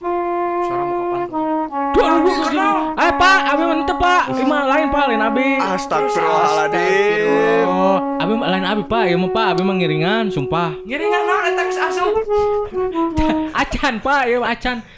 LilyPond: \new Staff \with { instrumentName = "saxophone" } { \time 4/4 \tempo 4 = 142 f'2. dis'4 | cis'2 dis'4 cis'4~ | cis'2 c'4 cis'4~ | cis'2 gis'2~ |
gis'4 cis'2.~ | cis'4 fis'2.~ | fis'2 gis'4 fis'4~ | fis'8 gis'16 a'16 gis'4 fis'8 e'8 dis'4 | }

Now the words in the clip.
Suara muka pantu kan. Duh, aduh, Abi, kenal. Eh, Pak, abi mantep, Pak. Imah lain, Pak, lain abi. Astagfirullahaladzim Astagfirullah. Abi lain abi, Pak. Ya mah, Pak, abi mah ngiringan, sumpah. Ngiringan naon eta geus asup. acan, Pak, ya acan.